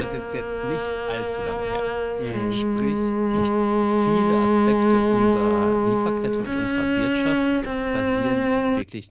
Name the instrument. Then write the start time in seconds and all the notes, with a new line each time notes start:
cello
0.00 A#3
2.33 G#3
6.45 C#4
7.65 C4